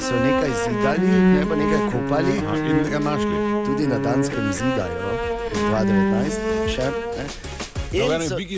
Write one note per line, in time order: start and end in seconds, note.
0.00 0.46 C4
0.46 0.70 A#3
0.70 0.95 G#3
0.95 1.43 F#3
1.43 1.91 G#3
1.93 2.38 C#3
2.38 2.86 D#3
2.87 3.82 G#3
3.82 4.30 C#3
4.33 4.57 C#4
4.59 4.81 C4
4.81 5.51 A#3
5.51 5.75 G#3
5.76 6.24 G3
6.27 6.74 A3
6.74 7.23 A#3